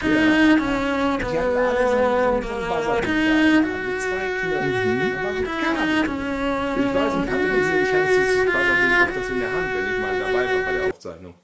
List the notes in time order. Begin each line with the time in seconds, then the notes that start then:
0.01 D#4
0.58 C#4
1.22 B3
2.42 A#3
3.05 D#4
3.62 F#4
5.45 E4
5.75 D#4
6.06 C#4
7.27 F#4
8.47 F4
9.09 F#4